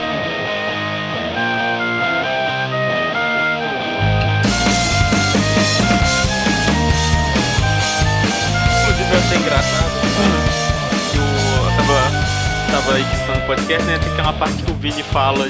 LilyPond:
\new Staff \with { instrumentName = "trumpet" } { \time 4/4 \tempo 4 = 134 dis''2. g''4 | f''4 g''4 dis''4 f''4 | g''2 f''2 | dis''4 f''4 gis''4 ais''4~ |
ais''8 gis''8 g''4 a''8 g''8 f''4 | g''8 f''8 e''4 d''2~ | d''4 fis''4 a''4 fis''4~ | fis''4 e''4. d''4. | }